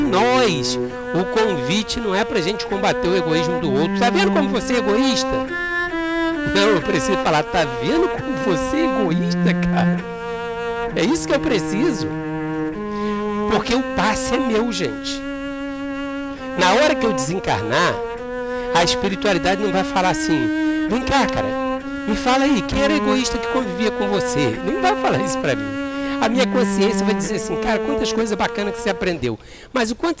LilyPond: \new Staff \with { instrumentName = "cello" } { \time 4/4 \tempo 4 = 66 b,4 b4 ais4 b4 | g4 c'4 f'8 e'8 d'8 c'8 | ais4 c'4 f4 ais4 | dis2 gis4 c'4 |
cis'2 c'4 ais4 | b4 cis'4 dis'4 c'4 | cis'4 gis8 ais8 b4 c'4 | cis'4 g4 a4 ais4 | }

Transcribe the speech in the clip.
nós. O convite não é para a gente combater o egoísmo do outro. Está vendo como você é egoísta? Não, eu preciso falar, está vendo como você é egoísta, cara? É isso que eu preciso. Porque o passe é meu, gente. Na hora que eu desencarnar, a espiritualidade não vai falar assim: vem cá, cara, me fala aí, quem era egoísta que convivia com você? Nem vai falar isso para mim. A minha consciência vai dizer assim: cara, quantas coisas bacanas que você aprendeu, mas o quanto